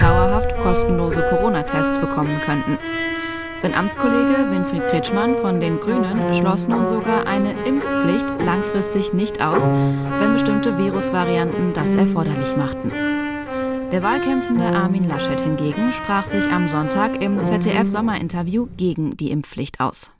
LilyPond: \new Staff \with { instrumentName = "double bass" } { \time 4/4 \tempo 4 = 107 b4 ais4 b4 cis'4 | dis'4 e'4. dis'8 cis'4~ | cis'8 b8 ais4 gis8 fis8 f4 | fis8 ais8 c'8 gis8 cis'4 gis4~ |
gis4 cis4 cis'4. c'8 | ais8 gis8 g4 c'4 d'4 | c'4 f'4 f4 c'4 | dis'4 d'4 c'4 f8 g8 | }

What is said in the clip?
dauerhaft kostenlose Corona-Tests bekommen könnten. Sein Amtskollege Winfried Kretschmann von den Grünen schloss nun sogar eine Impfpflicht langfristig nicht aus, wenn bestimmte Virusvarianten das erforderlich machten. Der wahlkämpfende Armin Laschet hingegen sprach sich am Sonntag im ZDF-Sommerinterview gegen die Impfpflicht aus.